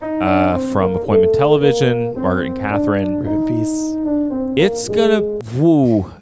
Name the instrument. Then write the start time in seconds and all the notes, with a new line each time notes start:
tuba
0.01 D#4
0.24 D4
0.51 C4
0.80 A#3
1.10 A3
1.61 A#3
2.15 C4
2.70 D4
3.26 D#4
4.05 D4
4.30 C4
4.58 A#3
4.88 G#3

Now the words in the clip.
uh, from Appointment Television, Margaret and Catherine. Rip in peace. It's gonna woo.